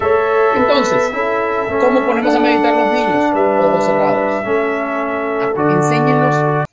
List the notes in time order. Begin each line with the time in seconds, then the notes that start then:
0.00 A3 A4 C#5 E5
0.55 B3 B4
1.12 C#4 E4 A4
1.68 A3 C#4
2.22 D4 F#5
3.31 G3 B4 E5
4.43 A3 C#4 A4
5.55 D3 F#4 D5